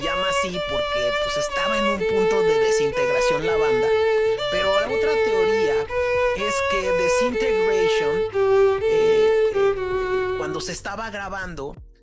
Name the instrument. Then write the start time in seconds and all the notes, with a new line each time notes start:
violin
0.00 C#5
0.53 D5
1.49 C#5
1.99 A4
2.92 B4
3.41 A4
4.37 D5
4.88 A4
5.88 B4
6.38 C#5
6.82 B4
7.32 A4
8.33 G4
8.80 A4
9.53 G4
9.76 F#4